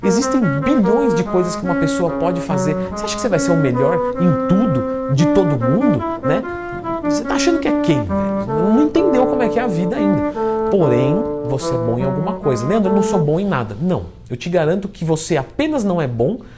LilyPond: \new Staff \with { instrumentName = "bassoon" } { \time 4/4 \tempo 4 = 145 ais8 c'8 cis'8 c'8 ais4 gis4 | cis'4 cis4 fis4 gis4 | cis'4 b4 c'2~ | c'8 d'4 c'8 d'8 e'8 c'8 f'8~ |
f'8 e'8 d'8 cis'4 d'4 g8~ | g8 a4 d2~ d8 | d'4 a4 d2 | e4 fis4 gis4 a4 | }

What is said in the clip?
Existem bilhões de coisas que uma pessoa pode fazer. Você acha que você vai ser o melhor em tudo de todo mundo, né? Você tá achando que é quem, velho? Não entendeu como é que é a vida ainda. Porém, você é bom em alguma coisa. Leandro, eu não sou bom em nada. Não. Eu te garanto que você apenas não é bom